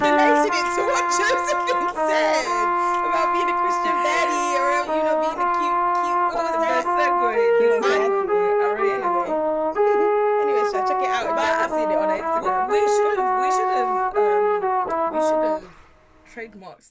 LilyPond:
\new Staff \with { instrumentName = "trombone" } { \time 4/4 \tempo 4 = 123 d'4 f'2. | dis'4 f'2.~ | f'2 dis'4 f'4~ | f'4 e'4 f'4 ais'4 |
g'4 gis'4 g'8 f'8 dis'4 | gis'2 fis'4 e'4 | dis'4 e'8 fis'8 gis'4 fis'4~ | fis'4 gis'4 fis'8 e'8 dis'4 | }